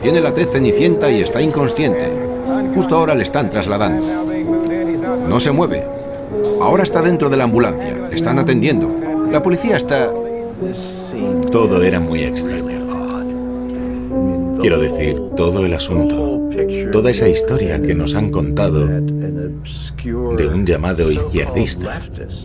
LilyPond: \new Staff \with { instrumentName = "tuba" } { \time 4/4 \tempo 4 = 98 b4 gis4 ais4 b4 | c'4 cis'4~ cis'16 dis'4 e'8.~ | e'16 b4 cis'4 gis4 ais8.~ | ais16 b4 e4 e'8 dis'8 cis'8 b16~ |
b16 ais4 fis4 b4.~ b16~ | b2. c'4 | b4 cis'4 d'4 g4 | a4 d2. | }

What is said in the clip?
Tiene la tez cenicienta y está inconsciente. Justo ahora le están trasladando. No se mueve. Ahora está dentro de la ambulancia. Están atendiendo. La policía está... Todo era muy extraño. Quiero decir, todo el asunto, toda esa historia que nos han contado de un llamado izquierdista,